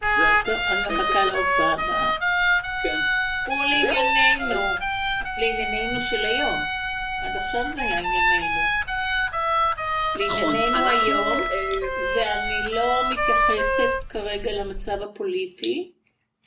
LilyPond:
\new Staff \with { instrumentName = "oboe" } { \time 4/4 \tempo 4 = 137 gis'4 f''4 dis''4 cis''4 | dis''4 f''4 fis''2 | gis''4 a''4 f''4 g''4 | fis''1~ |
fis''4.~ fis''16 gis''8 a''4 gis''8.~ | gis''16 fis''4 e''4 dis''4 e''8.~ | e''2. c''4 | fis''4 e''4 d''4 c''4 | }